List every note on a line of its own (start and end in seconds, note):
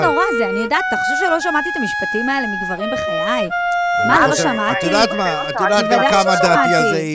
0.00 0.70 A#4
0.72 1.39 F#5
1.39 2.78 G#5
2.78 3.48 D#5
3.49 4.18 F5
4.18 5.58 C#5
5.60 6.25 D#5
6.25 6.95 F5